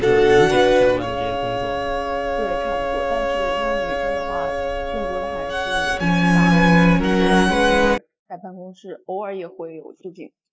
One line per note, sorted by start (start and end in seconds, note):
0.00 1.02 D4
0.00 1.00 F#4
0.00 0.50 A4
0.00 0.99 F#5
0.50 1.00 B4
0.99 6.00 C#4
0.99 5.99 G#4
0.99 6.51 C#5
0.99 5.49 F5
5.49 5.99 F#5
5.99 6.99 F3
5.99 7.98 C#4
5.99 7.00 G#5
6.51 6.99 B4
6.99 7.49 F#3
6.99 7.49 A#4
6.99 7.98 F#5
7.49 7.98 G#3
7.49 7.98 B4